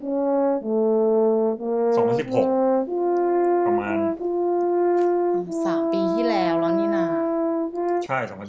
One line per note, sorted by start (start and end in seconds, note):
0.00 0.61 C#4
0.61 1.57 A3
1.58 2.22 A#3
2.23 2.87 C4
2.87 3.83 F4
3.84 4.16 E4
4.19 5.46 F4
5.46 7.72 E4
7.72 8.05 F4